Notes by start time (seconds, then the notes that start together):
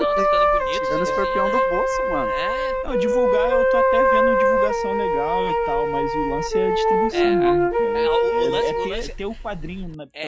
0.00 D5
0.59 C5
2.90 B4
3.49 C5
4.68 A#4
6.50 A4
7.12 F4
7.72 A#4